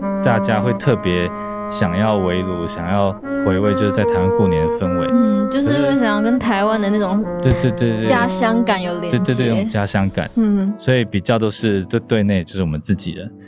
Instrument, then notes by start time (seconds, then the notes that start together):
bassoon
0.00 G3
0.80 G#3
3.21 C#4
3.61 C4
4.00 A#3
4.81 C4
5.63 C#4
6.40 G#3
7.23 F3
8.02 F#3
8.81 G#3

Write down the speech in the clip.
大家会特别想要围炉，想要。回味就是在台湾过年的氛围，嗯，就是会想要跟台湾的那种对对对对。家乡感有连接，对对对，那种家乡感，嗯，所以比较都是对对内就是我们自己人，